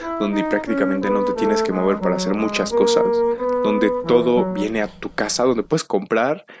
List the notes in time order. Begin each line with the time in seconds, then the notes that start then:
0.00 E4
0.30 D#4
0.65 C#4
1.01 B3
1.35 A3
1.69 G#3
2.00 F#3
2.36 G#3
2.70 A#3
3.36 B3
4.03 E3
4.34 F#3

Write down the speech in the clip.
donde prácticamente no te tienes que mover para hacer muchas cosas, donde todo viene a tu casa, donde puedes comprar